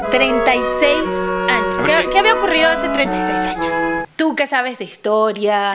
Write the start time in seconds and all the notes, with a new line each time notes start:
0.00 G#3 G#4 B4 E5
0.26 A#3 C#5
0.49 B3 F#4 D#5
0.79 B4
1.01 F#3 A#4 C#5
2.02 B3 B4 D#5
2.53 G#3 B3 E5
2.77 C#4
3.02 F#3 D#4 A4 F#5
3.53 E3 E4 G#4 G#5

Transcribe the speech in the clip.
36 años. A ¿Qué, ¿qué- qué había ocurrido hace 36 años? Tú que sabes de historia.